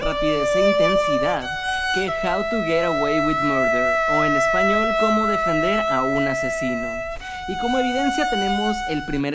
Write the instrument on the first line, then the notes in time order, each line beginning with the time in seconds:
violin
0.00 D5
1.41 F#5
2.07 E5
7.19 F#5